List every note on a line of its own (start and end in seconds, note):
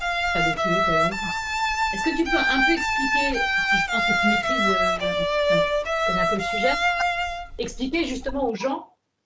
0.00 0.56 F5
0.57 1.11 E5
1.11 2.22 A5
2.25 2.76 G5
2.76 3.32 A5
3.33 3.87 G5
3.87 4.42 F5
4.42 4.98 E5
5.00 5.83 D5
5.85 6.38 E5
6.38 7.49 F5